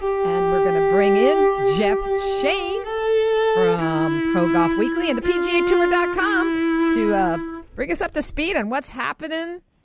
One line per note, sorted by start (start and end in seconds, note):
0.00 2.84 G4
2.84 3.79 A4
3.79 5.22 E4
5.22 6.17 F4
6.19 7.62 E4